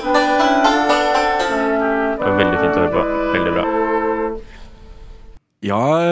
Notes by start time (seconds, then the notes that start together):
0.00 B3 D4 B4 G5
0.37 C#4
0.70 D4 A4 F#5
1.45 A3 C#4 E5
1.79 G4
2.16 B3 D4 F#4 D5
2.52 A3 C#4
2.70 D4
2.90 G#3 E4 B4
3.61 A3 A4 C5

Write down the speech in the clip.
Det var Veldig fint å høre på. Veldig bra. Ja,